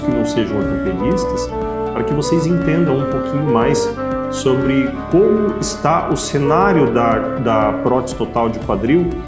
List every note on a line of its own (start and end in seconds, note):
0.00 0.46 D4
0.46 0.95 C#4
0.97 1.47 B3
1.49 2.20 A3
2.20 2.45 B3
2.47 2.97 C#4
2.98 3.44 C4
3.44 3.94 A#3
3.95 4.43 C4
4.43 4.92 C#4
4.93 6.42 G#3
6.42 6.92 A#3
6.92 7.41 C4
7.42 7.91 C#4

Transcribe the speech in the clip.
que não sejam ortopedistas, para que vocês entendam um pouquinho mais sobre como está o cenário da, da prótese total de quadril